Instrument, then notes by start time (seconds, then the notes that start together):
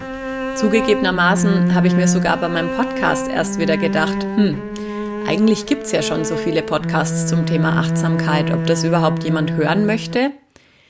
cello
0.00 C4
1.13 F3
2.26 C4
3.39 G3
4.55 G#3
5.66 A3
6.79 E3